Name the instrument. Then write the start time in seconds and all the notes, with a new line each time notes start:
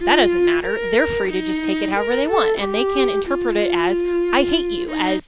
viola
0.00 F4
0.62 A#4
1.29 D#4
1.95 A#4
2.26 A4
2.59 G4
3.25 F4
4.88 D#4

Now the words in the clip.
that doesn't matter. They're free to just take it however they want. And they can interpret it as, I hate you, as